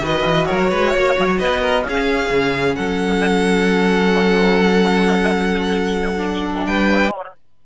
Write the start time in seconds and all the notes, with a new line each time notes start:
0.00 D#3 F#4 B4 D#5
0.25 E3
0.45 F#3 A#4 C#5
0.70 G#3 B4
0.93 A#3 C#5
1.18 F#3
1.38 B3 B4 D#5
1.60 A#4
1.86 C#4 G#4 F5
2.29 C#3
2.75 F#3 A4 F#5
6.17 D4
6.66 G3 B4 G5